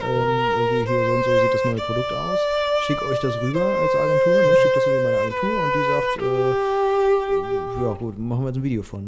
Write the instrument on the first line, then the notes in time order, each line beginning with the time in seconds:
violin
0.00 A#4
0.86 C5
1.77 D5
3.53 C5
5.30 B4
6.18 G4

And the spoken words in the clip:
Ähm, irgendwie hier so und so sieht das neue Produkt aus. Schick euch das rüber als Agentur, ne? schickt das irgendwie meine Agentur und die sagt, äh, ja gut, machen wir jetzt ein Video von.